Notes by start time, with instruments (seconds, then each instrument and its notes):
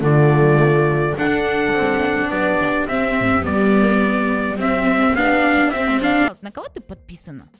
0.00 double bass D3, viola A3, horn F4, trumpet D5
1.16 double bass D4, viola D4, horn A4, trumpet F#5
1.72 double bass C4
2.28 double bass B3, horn G4, trumpet D5
2.87 double bass C4, viola C4, trumpet E5
3.42 double bass G3, viola B3, trumpet D5
4.56 double bass C4, viola C4, trumpet E5
5.15 double bass B3, viola D4, trumpet F5
5.70 double bass C4, viola C4, trumpet E5
6.01 viola D4, trumpet F5